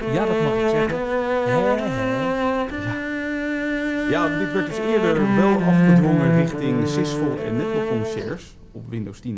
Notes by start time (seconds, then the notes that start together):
0.00 A3
0.90 B3
1.79 C4
2.69 D4
4.70 A3
5.17 G3
5.58 F3
6.04 E3
6.51 D3
7.37 A3